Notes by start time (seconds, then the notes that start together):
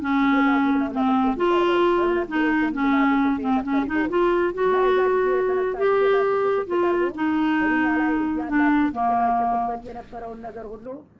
0.00 C#4
0.91 C4
1.36 F4
2.27 D#4
2.72 C#4
3.40 C4
3.63 C#4
3.86 D#4
4.08 F4
4.53 F#4
5.77 G4
6.66 F4
7.14 D#4
8.47 D4
8.92 A#3